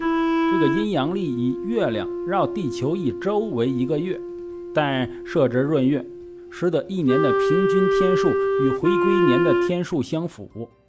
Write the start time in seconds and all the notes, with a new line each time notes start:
0.00 E4
0.86 F4
7.06 G4
8.81 F4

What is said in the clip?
这个阴阳历以月亮绕地球一周为一个月，但设置闰月，使得一年的平均天数与回归年的天数相符。